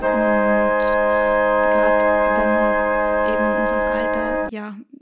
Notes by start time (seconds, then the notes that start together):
0.00 G#3 D#4 C5 G#5